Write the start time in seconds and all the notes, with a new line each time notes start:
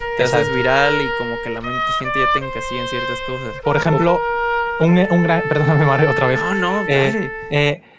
0.00 A#4
1.62 D#5
2.03 D5
2.40 C5
3.63 A#4
3.85 A4
4.05 A#4
4.86 A4